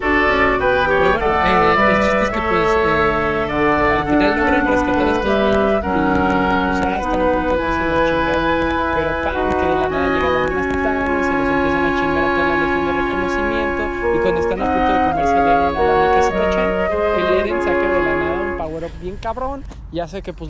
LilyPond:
<<
  \new Staff \with { instrumentName = "flute" } { \time 4/4 \tempo 4 = 103 d''4 g''4 fis''4 e''4~ | e''2 fis''2~ | fis''4 e''4 fis''2~ | fis''4 gis''2. |
fis''4 gis''2.~ | gis''1~ | gis''4 fis''4 f''4 fis''4 | dis''2 cis''2 | }
  \new Staff \with { instrumentName = "oboe" } { \time 4/4 a'4 b'8 cis''8 d''2 | cis''2 d''4 a'4 | b'2 ais'2 | b'1~ |
b'4 dis''4 cis''2~ | cis''1~ | cis''4 dis''4 cis''2~ | cis''4 c''4 gis'2 | }
  \new Staff \with { instrumentName = "clarinet" } { \time 4/4 fis'4. g'8 a'4 b'4 | a'2. d'4~ | d'4 g'4 cis'2 | dis'4 e'2. |
fis'2. f'4~ | f'1~ | f'4 dis'4 gis'4 fis'4 | ais'4 gis'8 fis'8 f'2 | }
  \new Staff \with { instrumentName = "bassoon" } { \time 4/4 d'8 cis'8 b4 a4 g4 | a2 d4 d'8 cis'8 | b8 a8 g4 fis2 | b4 e2 e'4 |
dis'4 cis'8 b8 cis'2~ | cis'1 | ais4 c'4 cis'4 ais4 | fis4 gis4 cis2 | }
>>